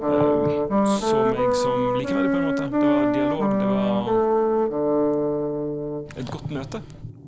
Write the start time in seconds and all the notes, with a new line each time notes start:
0.00 D3
0.69 G3
1.00 A3
1.35 B3
2.02 C#4
2.71 D4
3.38 G3
4.04 A3
4.69 D3